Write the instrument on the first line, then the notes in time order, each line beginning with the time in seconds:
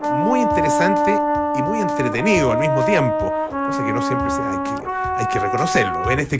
trombone
0.00 D4
2.18 D#4
3.50 C#4
4.85 F#4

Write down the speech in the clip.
muy interesante y muy entretenido al mismo tiempo, cosa que no siempre se, hay, que, hay que reconocerlo. En este